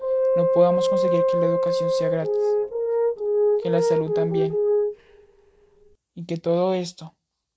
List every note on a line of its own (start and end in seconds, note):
0.00 2.21 C5
2.21 2.67 G#4
2.71 3.16 A#4
3.16 3.61 G#4
3.61 4.06 A#4
4.06 4.28 G#4
4.30 4.49 G4
4.49 4.94 G#4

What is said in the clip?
no podamos conseguir que la educación sea gratis? Que la salud también y que todo esto